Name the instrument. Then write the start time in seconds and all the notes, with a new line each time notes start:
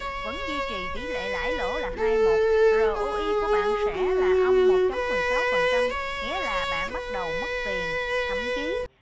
viola
0.00 C#5
0.96 B4
1.97 A4
2.95 G#4
3.94 F#4
4.92 B4
5.90 C#5
6.89 B4